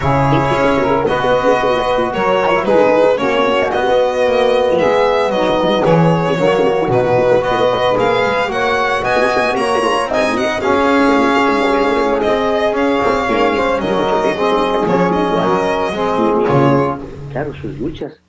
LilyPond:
<<
  \new Staff \with { instrumentName = "violin" } { \time 4/4 \tempo 4 = 113 cis''2 dis''2 | cis''4 b'4 cis''4 dis''4~ | dis''4 e''4 dis''4 cis''4~ | cis''4 b'4 dis''4 f''4 |
fis''4 gis''4 ais''4 gis''8 fis''8 | f''2. dis''4 | f''2 dis''2 | cis''8 dis''2~ dis''8 cis''4 | }
  \new Staff \with { instrumentName = "saxophone" } { \time 4/4 gis'4. ais'8 b'2 | ais'4 gis'4 fis'2~ | fis'4 gis'4 dis'4 gis'4 | fis'2 b'2 |
cis''4 dis''4 cis''4 dis''4 | cis''2. dis''4 | cis''4. c''8 ais'4 gis'4~ | gis'4 ais'4 gis'2 | }
  \new Staff \with { instrumentName = "trombone" } { \time 4/4 e'2 fis'2~ | fis'8. e'16 dis'4 cis'4 b4~ | b1 | ais4 dis'4 fis'4 gis'4 |
fis'2~ fis'8 f'8 dis'4 | gis'1~ | gis'4 cis'4. dis'8 c'4 | cis'2 c'4 f'4 | }
  \new Staff \with { instrumentName = "double bass" } { \time 4/4 cis4 cis'4 b2 | fis4 gis4 ais4 b4 | ais4 gis4 fis4 e4 | fis4 b,4 b4 ais8 gis8 |
ais4 b4 ais4 c'4 | cis'2. c'4 | cis'8 c'8 ais8 gis8 fis2 | f4 fis4 gis4 cis4 | }
>>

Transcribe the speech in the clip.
Él que se entregó por completo en la cruz, a Él que le vemos crucificado, Él, su cruz, es más elocuente que cualquier otra predicación. Yo no sé, Andrés, pero para mí esto es especialmente conmovedor, hermano, porque uno muchas veces en el camino espiritual tiene, claro, sus luchas,